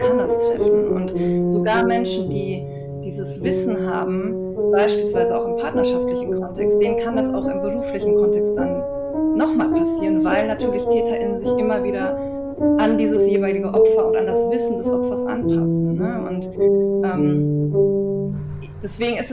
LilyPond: \new Staff \with { instrumentName = "tuba" } { \time 4/4 \tempo 4 = 105 b8 ais8 gis8 fis8 f4 fis4 | cis2 fis2 | gis4 ais4 b4 fis8 gis8 | ais8 c'8 cis'4 gis4 cis'4 |
dis'4 e'8 dis'8 cis'8 b8 ais4 | b4 cis'4 d'4 g4 | a4 ais4 b4 e4 | fis4 g4 d4 g4 | }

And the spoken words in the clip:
kann das treffen. Und sogar Menschen, die dieses Wissen haben, beispielsweise auch im partnerschaftlichen Kontext, denen kann das auch im beruflichen Kontext dann nochmal passieren, weil natürlich TäterInnen sich immer wieder an dieses jeweilige Opfer und an das Wissen des Opfers anpassen. Ne? Und ähm, deswegen ist